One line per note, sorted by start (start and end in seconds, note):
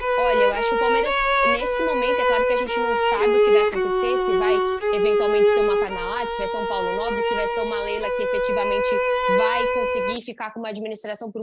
0.00 0.54 B4
0.55 1.04 A#4
1.04 1.58 C#5
1.59 2.66 B4
2.66 3.19 A#4
3.19 3.72 G#4
3.74 4.80 F#4
4.80 5.87 G#4
5.88 8.01 A#4
8.01 10.15 B4